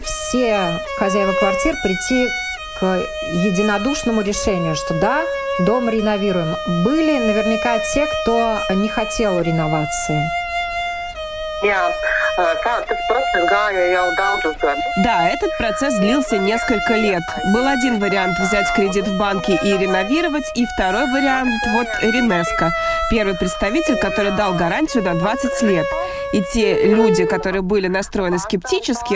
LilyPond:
\new Staff \with { instrumentName = "violin" } { \time 4/4 \tempo 4 = 70 dis''4 cis''4 fis''4 dis''4~ | dis''4 cis''2 dis''4~ | dis''2. f''4~ | f''4 dis''2 f''4 |
fis''4 f''4 dis''4 f''4 | fis''4 f''4 dis''2 | fis''4 gis''8 fis''8 e''4 dis''4~ | dis''4 cis''2 a'4 | }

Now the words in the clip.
все хозяева квартир прийти к единодушному решению, что да, дом реновируем. Были наверняка те, кто не хотел реновации– да, этот процесс длился несколько лет. Был один вариант взять кредит в банке и реновировать, и второй вариант вот Ренеско, первый представитель, который дал гарантию на 20 лет. И те люди, которые были настроены скептически,